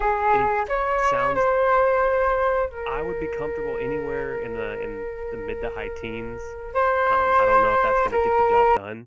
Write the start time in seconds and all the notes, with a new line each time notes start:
0.00 G#4
0.68 C#5
1.35 C5
2.69 A#4
6.74 C5
8.11 A#4